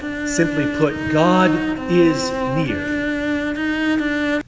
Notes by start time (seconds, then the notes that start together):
0.00 D4
0.87 D#4
1.76 C4
2.66 D4
3.55 D#4
3.99 D4